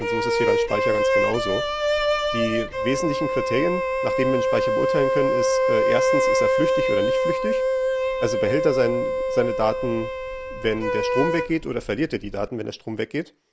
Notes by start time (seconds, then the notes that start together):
0.00 A#4
0.68 C5
1.33 D5
2.72 C5
10.80 B4